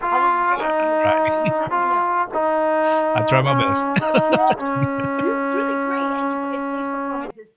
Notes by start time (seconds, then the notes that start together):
0.01 F4
0.59 D#4
1.70 F4
2.34 D#4
3.44 C#4
3.99 D#4
4.58 C#4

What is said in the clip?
I would love to be a part of it. You let me know. I try my best You're really great, and you put stage performances.